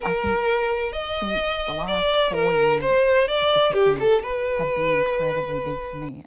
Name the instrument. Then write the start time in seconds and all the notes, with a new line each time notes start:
violin
0.00 A#4
0.92 D#5
1.87 D5
2.33 A#4
2.81 C5
3.28 D5
3.73 G4
3.99 A4
4.22 B4